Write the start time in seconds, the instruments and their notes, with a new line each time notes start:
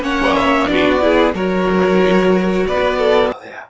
0.00 cello A#3, viola C#4, violin C#5 F#5
0.35 violin E5
0.66 cello B3, viola D4, violin F#4 D5
1.00 viola E4, violin G#4
1.34 cello F#3, viola F#4, violin A#4 C#5
2.67 cello B3, violin B4 D5
2.98 violin A4